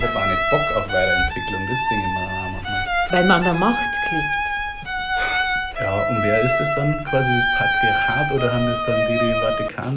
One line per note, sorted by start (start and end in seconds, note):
0.00 0.87 E5
0.88 1.30 F#5
1.30 2.62 A5
2.64 2.86 F#5
2.86 3.08 F5
3.09 3.41 F#5
3.41 3.52 A5
3.53 4.84 G#5
4.84 5.73 F#5
5.75 7.05 E5
7.05 8.37 G5
8.37 9.68 D#5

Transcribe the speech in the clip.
hat man auch nicht Bock auf Weiterentwicklung? Das mir auch manchmal. Weil man an der Macht klebt. Ja, und wer ist es dann? Quasi das Patriarchat oder haben das dann die, die im Vatikan